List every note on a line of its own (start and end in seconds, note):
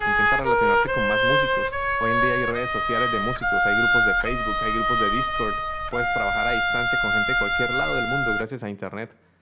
0.00 0.41 G#4
0.44 0.86 A#4
0.86 1.71 C5
1.71 2.54 C#5
2.54 3.38 D#5
3.41 4.24 F5
4.24 5.92 D#5
5.92 8.43 F5